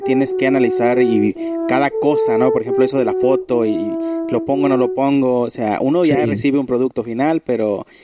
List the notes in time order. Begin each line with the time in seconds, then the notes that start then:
0.00 G4
0.26 F#4
1.35 E4
1.90 A4
2.65 G4
2.93 F#4
3.48 E4
4.50 F#4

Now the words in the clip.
tienes que analizar y cada cosa, ¿no? Por ejemplo, eso de la foto y lo pongo o no lo pongo, o sea, uno ya recibe un producto final, pero